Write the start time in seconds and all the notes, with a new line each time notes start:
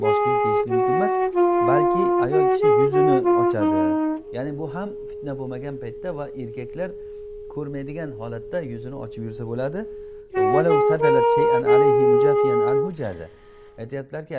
0.00 G#4
0.65 F#4
1.30 F4
2.27 F#4
2.58 G#4
2.89 F#4
3.21 F4
3.55 D#4
4.18 G#4
10.31 F#4
10.64 G#4
10.99 A#4
11.63 G#4